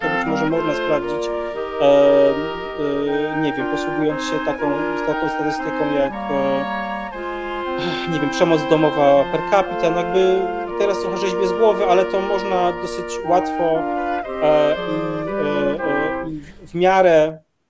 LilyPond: <<
  \new Staff \with { instrumentName = "flute" } { \time 4/4 \tempo 4 = 118 f''4 c''4 d''4 dis''4~ | dis''2 g''2 | gis''2 g''4 gis''4 | ais''2 gis''4 g''4~ |
g''2 a''4 f''4~ | f''4 d''2.~ | d''2 g''4 f''4 | dis''4 d''2 c''4 | }
  \new Staff \with { instrumentName = "oboe" } { \time 4/4 a'8 ais'8 c''4 ais'2~ | ais'1 | c''4 ais'2 c''4 | cis''2 c''2~ |
c''1~ | c''4 ais'2.~ | ais'2.~ ais'8 b'8 | c''2 b'4 g'4 | }
  \new Staff \with { instrumentName = "clarinet" } { \time 4/4 c'4 f'2 g'4~ | g'2 dis'4 f'4 | dis'4 f'4 dis'2 | ais2 f'2 |
e'2 f'2~ | f'1~ | f'2 dis'4 f'4 | g'4 gis'4 g'8 f'8 e'4 | }
  \new Staff \with { instrumentName = "bassoon" } { \time 4/4 f8 g8 a4 ais4 dis4~ | dis2 dis'4 d'4 | c'4 d'4 dis'4 c'4 | g2 gis4 c'4~ |
c'2 f4 a4~ | a4 ais2.~ | ais2 dis'4 d'4 | c'4 f4 g4 c4 | }
>>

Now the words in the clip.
To być może można sprawdzić, e, e, nie wiem, posługując się taką, taką statystyką jak nie wiem, przemoc domowa per capita. No jakby teraz trochę rzeźbie z głowy, ale to można dosyć łatwo i, i w miarę